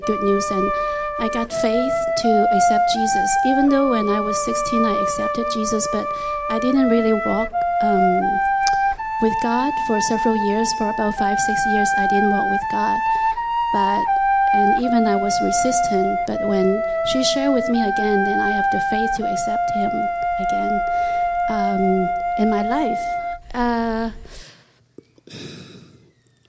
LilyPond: \new Staff \with { instrumentName = "flute" } { \time 4/4 \tempo 4 = 82 d''2 e''4 f''4 | g''4 d''2.~ | d''4~ d''16 e''4 f''4 g''8.~ | g''16 a''2. g''8.~ |
g''4~ g''16 a''4 ais''4 g''8.~ | g''16 f''2 e''4.~ e''16~ | e''16 g''2 f''4.~ f''16~ | f''1 | }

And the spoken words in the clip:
good news and I got faith to accept Jesus. Even though when I was 16, I accepted Jesus, but I didn't really walk um, with God for several years. For about five, six years, I didn't walk with God. But and even I was resistant. But when she shared with me again, then I have the faith to accept Him again um, in my life. Uh,